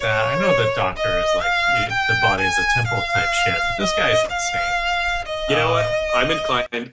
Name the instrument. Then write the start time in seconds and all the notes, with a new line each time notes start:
violin
0.00 C#5
0.96 D#5
1.40 F5
1.89 G5
2.37 G#5
2.84 F5
3.79 D#5
4.29 F5
5.25 D#5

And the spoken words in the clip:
that. I know the doctor is like the body is a temple type shit, but this guy is insane. You know Um, what? I'm inclined.